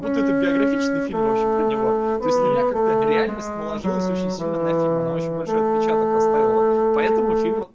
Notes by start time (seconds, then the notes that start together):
0.00 C#4
1.12 A3
2.19 B3
2.72 A3
3.25 G#3
3.82 F#3
4.37 E3
5.45 A3